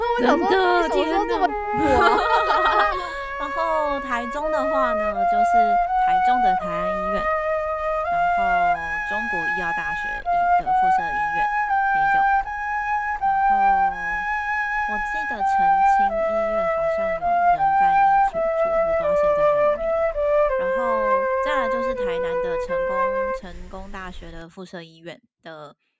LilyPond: \new Staff \with { instrumentName = "flute" } { \time 4/4 \tempo 4 = 82 ais'2 gis'4 dis''4 | cis''2 dis''4 f''4 | fis''4 dis''2 f''4 | gis''2 f''8 fis''8 gis''4 |
g''4 gis''4 g''4 gis''4~ | gis''4 g''4 e''4. f''8 | g''4 e''4 d''4 e''8 d''8 | c''2 b'4 c''4 | }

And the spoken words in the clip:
我想说，的你怎么说这么多？然后台中的话呢，就是台中的台安医院，然后中国医药大学医的附设医院也有，然后。我记得澄清医院好像有人在 NICU 做，我不知道现在还有没有。然后再来就是台南的成功成功大学的附设医院的